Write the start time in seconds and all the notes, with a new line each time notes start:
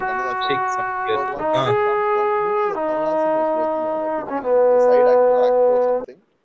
0.00 F#4
1.38 D#4
1.65 G#4
2.74 D#4
4.29 C#4
4.42 B3